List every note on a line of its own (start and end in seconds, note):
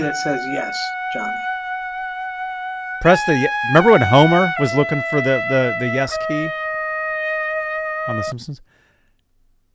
0.00 3.04 F#5
3.04 3.80 G#5
3.80 4.56 F#5
4.56 6.08 E5
6.10 8.32 D#5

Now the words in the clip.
that says yes, Johnny. Press the. Remember when Homer was looking for the the the yes key on The Simpsons?